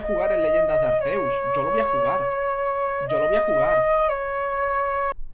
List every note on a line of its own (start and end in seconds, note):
0.00 1.00 D#5
1.00 3.07 C#5
3.07 4.09 D#5
4.09 5.12 C#5